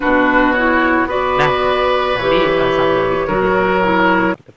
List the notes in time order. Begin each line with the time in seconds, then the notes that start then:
0.00 B2 D4 F#4 B4
0.52 E4 C#5
1.06 B3 F#4 B4 D5
2.17 E3 G4 C#5
3.27 F#3 F#4 A#4
3.84 E4